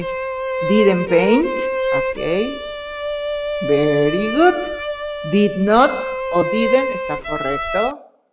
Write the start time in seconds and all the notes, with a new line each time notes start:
0.00 C5
1.07 A#4
1.42 C5
2.16 D5
5.76 C5
7.24 E5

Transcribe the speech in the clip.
is didn't paint. Ok, Very good. Did not o didn't está correcto.